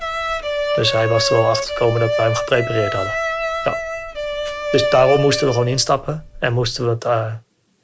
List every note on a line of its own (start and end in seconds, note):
0.00 0.42 E5
0.42 0.83 D5
0.83 1.66 C#5
1.67 2.50 D5
2.50 4.14 E5
4.14 5.81 D5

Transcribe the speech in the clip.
Dus hij was er wel achter gekomen dat wij hem geprepareerd hadden. Ja. Dus daarom moesten we gewoon instappen. En moesten we het, uh,